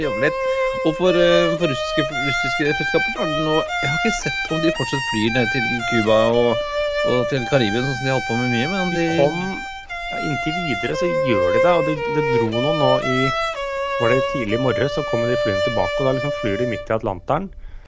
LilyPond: \new Staff \with { instrumentName = "violin" } { \time 4/4 \tempo 4 = 114 c''2 d''4 dis''4 | f''4 g''4 dis''4 f''4 | g''8 dis''8 ais''4 g''4 f''8 dis''8 | d''2 g''2~ |
g''2~ g''8. f''4~ f''16~ | f''8. c''2 ais'4 d''16~ | d''8. e''4 cis''4.~ cis''16 d''8~ | d''1 | }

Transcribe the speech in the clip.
jobbe litt. Og for, uh, for russiske, russiske har det nå Jeg har ikke sett om de fortsatt flyr ned til Cuba og, og til Karibia, sånn som de holdt på med mye. Men de, de kom ja, inntil videre så gjør de det. Og det de dro noen nå i var det tidlig i morges, så kommer de flyene tilbake. og Da liksom flyr de midt i Atlanteren.